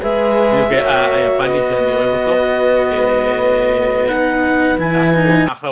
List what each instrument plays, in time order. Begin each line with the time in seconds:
0.00 cello G#3 G#4, horn B4, clarinet E5
0.72 cello A#3 F#4, horn C#5
1.41 cello B3, horn B4, clarinet D#5
4.07 cello D#4, clarinet F#5
4.78 cello E3 E4, clarinet G#5
5.13 cello D#4